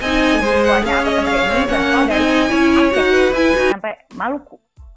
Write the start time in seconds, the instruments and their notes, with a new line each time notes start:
0.00 cello C4, viola D#4, violin D#5 G#5
0.40 cello G#3, viola G#4, violin C5
0.63 violin F#5
0.84 cello C#4, violin C#5 F5
1.04 violin D#5
1.25 violin F5
1.47 cello C4
1.68 cello A#3, viola C#4, violin F#5
2.08 cello C4, viola D#4, violin D#5 G#5
2.49 cello C#4, viola E4, violin C#5
2.91 cello D#4, viola F#4, violin F#5
3.12 violin B4
3.32 cello E4, viola E4, violin G#5
3.56 cello D#4, viola F#4